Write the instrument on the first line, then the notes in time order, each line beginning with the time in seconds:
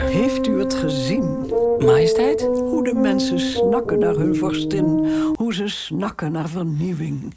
tuba
0.00 C4
1.50 A#3
1.81 A3
2.39 B3
2.95 C4
3.55 A#3
3.86 G#3
4.18 D#3
4.77 D#4